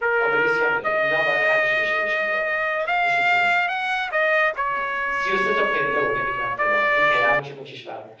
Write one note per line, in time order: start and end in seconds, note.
0.01 0.83 A#4
0.83 2.86 D#5
2.86 3.68 F5
3.68 4.09 F#5
4.11 4.52 D#5
4.56 6.58 C#5
6.58 7.40 D5